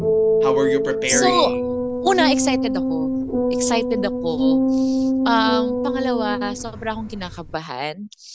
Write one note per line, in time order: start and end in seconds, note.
0.00 1.09 A3
1.11 2.17 B3
2.17 3.26 C4
3.32 4.37 B3
4.37 5.45 C4
5.45 6.55 B3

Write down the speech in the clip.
How were you preparing? Una, excited ako. Excited ako. Um, pangalawa, sobra akong kinakabahan.